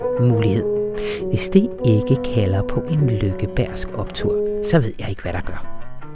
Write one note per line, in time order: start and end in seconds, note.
0.00 0.29 B3
0.29 0.58 A#3
0.58 1.17 G#3
1.19 1.78 F#3
1.78 2.97 B3
2.99 4.17 F#3
4.18 4.75 G#3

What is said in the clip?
mulighed. Hvis det ikke kalder på en lykkebærsk optur, så ved jeg ikke, hvad der gør.